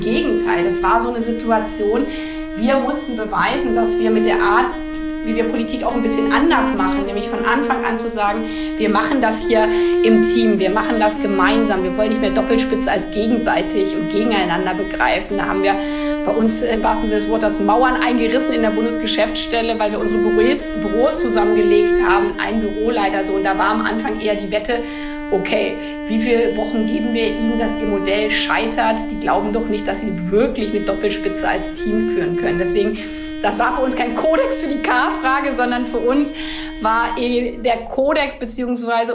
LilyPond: \new Staff \with { instrumentName = "viola" } { \time 4/4 \tempo 4 = 51 f'4 dis'2 f'4 | dis'4 cis'8 c'16 cis'16 ais4 dis'4 | f'4 dis'8 cis'8 c'4 dis'4~ | dis'4 d'4 dis'2~ |
dis'4 f'8 dis'8 f'4 dis'4~ | dis'4 d'2.~ | d'2 dis'4 f'4 | dis'1 | }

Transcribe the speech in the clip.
Gegenteil. Das war so eine Situation, wir mussten beweisen, dass wir mit der Art, wie wir Politik auch ein bisschen anders machen, nämlich von Anfang an zu sagen, wir machen das hier im Team, wir machen das gemeinsam, wir wollen nicht mehr Doppelspitze als gegenseitig und gegeneinander begreifen. Da haben wir bei uns im wahrsten Sinne des Wortes Mauern eingerissen in der Bundesgeschäftsstelle, weil wir unsere Büros, Büros zusammengelegt haben, ein Büroleiter so. Und da war am Anfang eher die Wette, okay, wie viele Wochen geben wir ihnen, dass ihr Modell scheitert? Die glauben doch nicht, dass sie wirklich eine Doppelspitze als Team führen können. Deswegen, das war für uns kein Kodex für die K-Frage, sondern für uns war eh der Kodex beziehungsweise